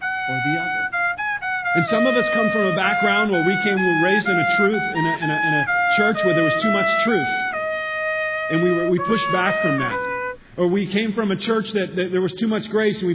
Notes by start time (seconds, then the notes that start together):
0.00 F#5
0.91 F5
1.17 G#5
1.41 F#5
1.64 F5
1.87 D#5
2.81 F5
3.32 F#5
3.76 G#5
4.24 F5
4.72 F#5
4.94 A#5
5.20 G#5
5.66 F5
6.14 D#5
6.61 E5
7.08 F#5
7.52 D#5
8.97 C#5
9.44 D#5
9.78 C#5
9.90 B4